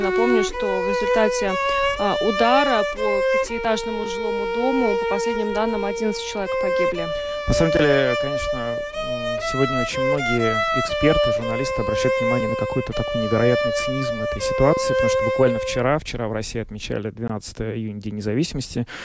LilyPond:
\new Staff \with { instrumentName = "violin" } { \time 4/4 \tempo 4 = 121 fis'4 b'2 cis''4 | d''2 c''4 ais'4~ | ais'1~ | ais'4 c''4 d''2~ |
d''2 dis''4 e''4 | c''8 f''8 e''4 d''4 c''4~ | c''2 d''2~ | d''4 c''2. | }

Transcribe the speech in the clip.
Напомню, что в результате удара по пятиэтажному жилому дому, по последним данным, 11 человек погибли. На самом деле, конечно, сегодня очень многие эксперты, журналисты обращают внимание на какой-то такой невероятный цинизм этой ситуации, потому что буквально вчера, вчера в России отмечали 12 июня, День независимости, независимости,